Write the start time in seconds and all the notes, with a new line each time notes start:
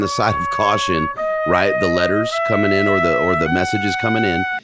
0.00 C#5
1.16 D#5
2.30 E5
3.45 F#5